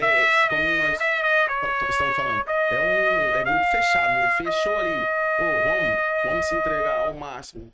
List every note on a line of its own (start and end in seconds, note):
0.01 0.49 E5
0.49 0.98 D#5
0.99 1.23 E5
1.23 1.47 D#5
1.48 2.46 C#5
2.46 3.45 D#5
3.45 4.43 F5
4.45 7.14 D#5